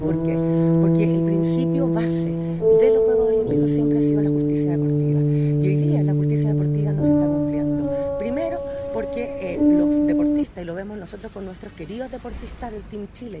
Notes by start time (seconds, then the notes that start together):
0.00 E3
2.59 A3
3.47 D3
7.00 D4
7.80 C#4
9.57 D4